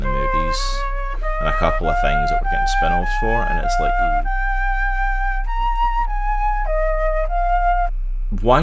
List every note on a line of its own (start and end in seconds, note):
0.03 0.56 C5
0.56 1.17 C#5
1.21 1.81 D#5
1.82 2.42 F5
2.43 3.01 G5
3.01 3.61 G#5
3.62 4.22 F5
4.24 5.45 G5
5.45 6.06 A#5
6.07 6.65 G#5
6.65 7.26 D#5
7.28 7.88 F5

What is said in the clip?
the movies and a couple of things that we're getting spin-offs for and it's like Mm. why